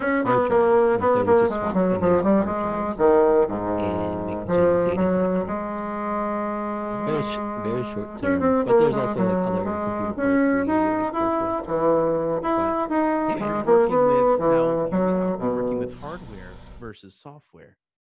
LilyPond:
\new Staff \with { instrumentName = "bassoon" } { \time 4/4 \tempo 4 = 121 cis'8 b8 ais4 b8 ais8 gis8 fis8 | f8 g8 gis4 dis4 gis,4~ | gis,4 f4 fis4 gis4~ | gis1~ |
gis8 cis'8 c'8 ais8 gis8 fis4 gis8~ | gis8 cis'4 dis'4 e'4 e8~ | e4 e'4 dis'4 gis8 ais8 | b4 e4 fis4 b,4 | }